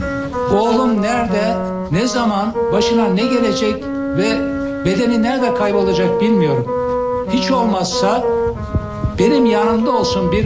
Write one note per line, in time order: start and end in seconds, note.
0.00 0.29 C#4
0.31 0.63 B3
0.63 0.95 A3
0.95 1.26 G#3
1.27 1.90 F#3
1.90 2.53 G#3
2.53 3.16 A#3
3.18 3.79 C4
3.79 5.37 C#4
5.37 5.68 B3
5.70 6.64 A#3
6.64 7.25 B3
7.25 7.88 F#3
7.89 8.20 B3
8.20 8.51 A#3
8.54 9.17 G#3
9.17 9.79 A#3
9.79 10.40 B3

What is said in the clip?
Oğlum nerede, ne zaman, başına ne gelecek ve bedeni nerede kaybolacak bilmiyorum. Hiç olmazsa benim yanımda olsun bir